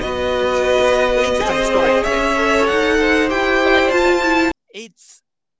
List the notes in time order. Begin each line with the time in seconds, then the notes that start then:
0.00 B3 F#4 B4 D#5
1.43 C4 G#4 C5
2.03 C#4 C#5 E5
2.36 A4
2.66 D#4 F#5
2.98 C5
3.28 E4 G4 G5
3.90 F4 A5
4.22 E4